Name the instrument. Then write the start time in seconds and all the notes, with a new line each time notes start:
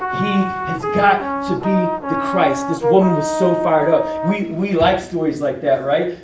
trombone
0.00 F#4
0.82 G#4
1.19 C#4
1.62 D#4
2.01 C#4
2.80 A#3
3.01 D#4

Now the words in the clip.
He has got to be the Christ. This woman was so fired up. We, we like stories like that, right?